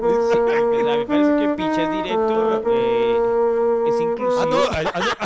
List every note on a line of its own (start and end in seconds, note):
0.00 1.04 A#3
1.07 1.57 D4
1.57 2.08 D#4
2.08 2.60 A3
2.63 4.17 A#3
4.17 4.68 B3